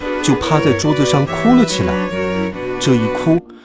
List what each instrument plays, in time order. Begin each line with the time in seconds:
0.00 cello B3, viola D4, violin F#4 B4
0.23 violin G#4
0.41 viola E4, violin A#4 C#5
0.81 cello B2, viola F#4, violin B4 D5
1.25 cello E3, viola G4, violin C#5 E5
1.51 violin B4
1.68 cello F#3, viola F#4, violin C#5
1.91 viola D4
2.10 cello F#2, viola F#4, violin A#4
2.34 viola E4
2.51 cello B2, viola D4, violin F#4 B4